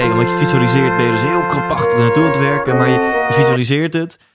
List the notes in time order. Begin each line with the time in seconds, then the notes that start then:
0.00 F3 F4 A4 C5
1.75 A#3 A#4 C#5
2.21 C#4
2.66 C4 F#4 A4 D#5
3.11 A#3 A#4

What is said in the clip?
Hey, omdat je het visualiseert ben je dus heel krampachtig naartoe aan het werken... maar je, je visualiseert het